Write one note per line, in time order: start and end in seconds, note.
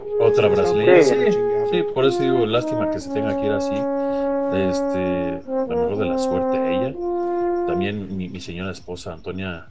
0.00 1.97 G#4
1.99 2.48 F4
2.53 2.99 D#4
2.99 5.45 C#4
5.45 5.66 C4
5.66 5.91 A#3
5.94 6.92 C4
6.93 7.91 F4